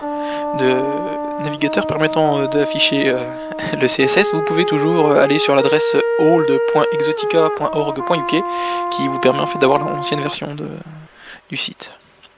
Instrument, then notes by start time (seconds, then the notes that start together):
trombone
0.00 D4
1.58 D#4
3.98 G#4
5.57 A#4
7.17 G#4
7.60 D#4
7.98 F4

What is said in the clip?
de navigateur permettant euh, d'afficher euh, le CSS, vous pouvez toujours euh, aller sur l'adresse old.exotica.org.uk qui vous permet en fait d'avoir l'ancienne version du site.